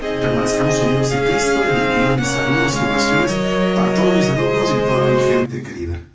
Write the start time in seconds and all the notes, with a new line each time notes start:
0.00 C4 D#4 G#4 D#5
1.08 C#4 F5
1.65 C4 D#4
2.17 A#3 C#4 C#5 F#5
2.72 G#3 F5
3.27 F#3 A#4 D#5
4.35 G#3 G#4 C5
4.90 F#4